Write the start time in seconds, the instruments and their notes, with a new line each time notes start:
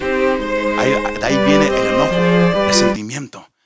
0.00 cello C4, viola D#4, violin G4 C5
0.39 cello G#3, violin C5
1.25 cello G3, viola G4, violin B4 D5
1.68 cello C4, violin C5 D#5
2.10 cello F3, viola G#4, violin D5
2.53 cello G3, viola G4, violin B4
2.72 viola F4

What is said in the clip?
ahí, de ahí viene el enojo, resentimiento,